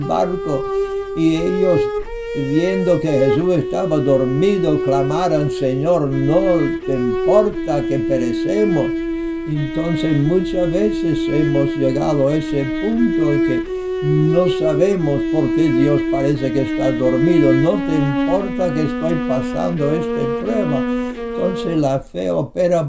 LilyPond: \new Staff \with { instrumentName = "viola" } { \time 4/4 \tempo 4 = 88 g'2 gis'4 ais'4~ | ais'8 gis'8 fis'2.~ | fis'4 e'4 fis'4 e'4~ | e'2 dis'4 e'4~ |
e'2 dis'4 e'4 | fis'2 e'2 | dis'4 e'4 cis'4 b4~ | b4 ais4 b4 ais4 | }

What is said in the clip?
barco y ellos viendo que Jesús estaba dormido, clamaran, Señor, no te importa que perecemos. Entonces muchas veces hemos llegado a ese punto en que no sabemos por qué Dios parece que está dormido. No te importa que estoy pasando esta prueba. Entonces la fe opera